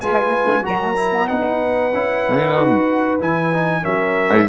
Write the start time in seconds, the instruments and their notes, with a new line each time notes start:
0.00 tuba G#3, trombone F4, horn B4, trumpet G#5
0.62 tuba F#3, trombone F#4, horn A#4, trumpet A#5
0.96 trombone E4
1.27 tuba B3, trombone D#4, horn B4, trumpet F#5
1.93 tuba C#4, trombone E4
2.55 tuba D#4, trombone F#4
3.20 tuba E3, trombone E4, trumpet G#5
3.52 trombone D#4
3.82 tuba F#3, trombone C#4, horn A#4, trumpet E5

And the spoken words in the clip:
technically gaslighting? I mean, um, I